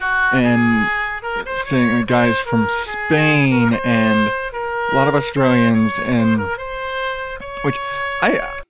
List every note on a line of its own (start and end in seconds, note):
0.00 0.41 F#4
0.43 1.22 G#4
1.22 1.43 A#4
1.45 1.64 C5
1.64 2.05 C#5
2.07 2.45 C5
2.45 2.86 A#4
2.86 3.48 G#4
3.51 3.71 A#4
3.71 4.52 C5
4.52 5.34 A#4
5.35 5.73 C5
5.73 6.14 C#5
6.17 6.37 C5
6.37 6.57 A#4
6.57 7.39 C5
7.40 8.63 C#5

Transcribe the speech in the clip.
and saying the guys from Spain and a lot of Australians and which I